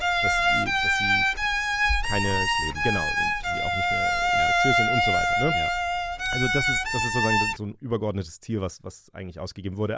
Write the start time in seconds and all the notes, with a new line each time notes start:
0.00 F5
0.65 G5
1.37 G#5
2.03 A#5
2.75 G#5
3.42 F5
6.18 F#5
6.85 A5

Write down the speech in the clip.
dass sie, dass sie keine, Leben genau, und dass sie mhm. auch nicht mehr infektiös ja. sind und so weiter. Ne? Ja. Also das ist, das ist sozusagen so ein übergeordnetes Ziel, was, was eigentlich ausgegeben wurde.